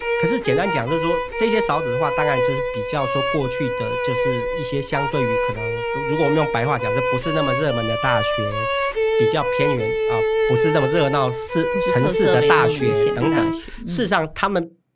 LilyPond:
\new Staff \with { instrumentName = "violin" } { \time 4/4 \tempo 4 = 141 ais'4 gis'8 ais'8 b'4 ais'4 | b'2. cis''4 | b'2.~ b'8 ais'8 | b'4 ais'2. |
b'4 cis''4 d''2 | cis''4 a'4 b'4 a'4~ | a'2. b'4~ | b'8 a'4. gis'4 e'4 | }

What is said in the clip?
可是简单讲就是说，这些少子化当然就是比较说过去的就是一些相对于可能，如果我们用白话讲，这不是那么热门的大学，比较偏远啊。呃不是那么热闹市城市的大学等等，事实上，他们